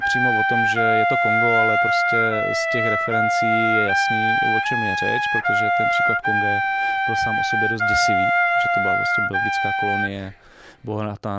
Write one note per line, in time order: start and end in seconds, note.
0.00 0.75 G5
0.75 2.31 F5
2.31 3.09 E5
3.10 3.87 F5
3.87 4.63 G5
4.63 5.41 G#5
5.43 6.21 F5
6.23 7.79 G5
7.79 9.32 F5
9.32 10.10 G5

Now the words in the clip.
přímo o tom, že je to Kongo, ale prostě z těch referencí je jasný, o čem je řeč, protože ten příklad Konga je, byl sám o sobě dost děsivý, že to byla vlastně belgická kolonie, bohatá